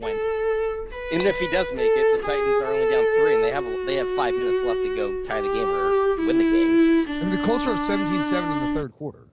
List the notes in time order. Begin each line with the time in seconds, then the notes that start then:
0.02 A4
0.91 B4
1.76 A4
2.23 G#4
2.65 A4
3.51 F#4
5.31 G4
6.17 E4
7.06 D4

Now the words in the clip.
win. Even if he does make it, the Titans are only down three, and they have they have five minutes left to go tie the game or win the game. I mean, the culture of 17-7 in the third quarter.